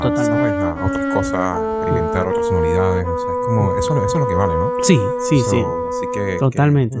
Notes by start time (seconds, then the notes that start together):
0.00 D4
0.75 C#4
1.51 A3
2.28 A#3
3.02 B3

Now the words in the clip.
a, ¿sabes? a otras cosas, experimentar otras sonoridades, o sea, es como, eso, eso es lo que vale, ¿no? Sí, sí, sí. Así que... Totalmente.